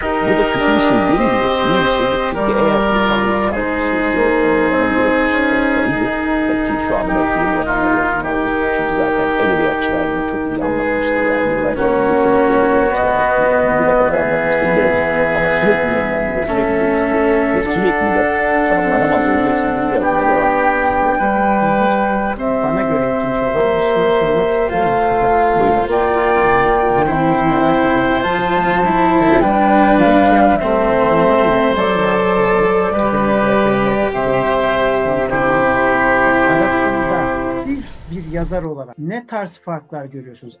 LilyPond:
<<
  \new Staff \with { instrumentName = "flute" } { \time 4/4 \tempo 4 = 51 dis''2 d''4 c''4~ | c''4 ais'2.~ | ais'4 b'4 cis''4 dis''4 | e''2. fis''4~ |
fis''4 g''2 e''4~ | e''4 f''4 g''2 | a''4 g''8 f''8 e''4 d''4~ | d''4 e''4 c''2 | }
  \new Staff \with { instrumentName = "oboe" } { \time 4/4 ais'4 c''4 ais'4 gis'4~ | gis'2 g'8 f'8 g'4~ | g'4 gis'4 fis'2 | gis'2 a'2~ |
a'4 g'4 b'4 c''4~ | c''2 d''4 c''4~ | c''4 b'4 c''2 | b'4 c''4 g'2 | }
  \new Staff \with { instrumentName = "cello" } { \time 4/4 g'2~ g'8 f'8 dis'4~ | dis'1~ | dis'2 cis'4 b4~ | b2 cis'4 d'4~ |
d'2 g'2~ | g'4 f'2 e'4 | f'8 e'8 d'4 c'4 a'4 | g'2 e'2 | }
  \new Staff \with { instrumentName = "bassoon" } { \time 4/4 dis'8 d'8 c'4 g4 gis8 ais8 | c'8 cis'8 dis'2 dis4~ | dis4 gis4 ais4 b4 | e2 a4 d'4 |
c'4 b4 g4 c'4 | ais4 a4 ais4 c'4 | f4 g4 a4 fis4 | g4 c2. | }
>>